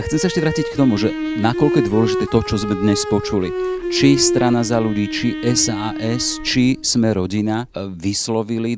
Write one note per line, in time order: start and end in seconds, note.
0.00 0.75 A#4
0.75 1.51 D#4
1.52 1.90 F4
1.92 2.26 F#4
2.26 3.40 G#4
3.41 3.79 F#4
3.81 4.56 F4
4.56 6.84 D#4